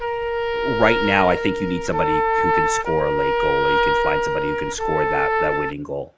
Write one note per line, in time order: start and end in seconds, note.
0.00 1.90 A#4
1.92 2.84 A4
2.84 4.75 A#4
4.77 5.73 A4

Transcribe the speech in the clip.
right now, I think you need somebody who can score a late goal, or you can find somebody who can score that that winning goal.